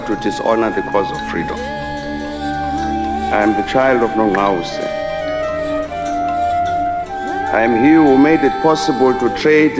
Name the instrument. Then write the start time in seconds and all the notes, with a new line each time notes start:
flute
0.00 G#5
2.34 G5
4.69 D#5
5.88 F5
7.07 G5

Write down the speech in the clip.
to dishonor the cause of freedom. I am the child of Nongause. I am he who made it possible to trade